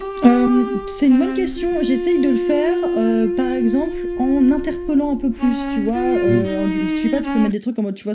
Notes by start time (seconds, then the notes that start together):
0.00 G4
1.09 C4
1.56 F4
5.38 C#4
5.94 F4
6.44 D#4
7.23 C#4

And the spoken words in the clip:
Euh, c'est une bonne question. J'essaye de le faire, euh, par exemple, en interpellant un peu plus, tu vois. Euh, en di- tu sais pas, tu peux mettre des trucs en mode, tu vois